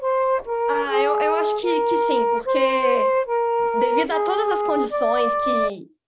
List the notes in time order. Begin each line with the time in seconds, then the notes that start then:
0.00 C5
0.45 A#4
0.86 G#4
1.61 A#4
2.45 C5
3.25 A#4
4.07 G#4
4.89 D5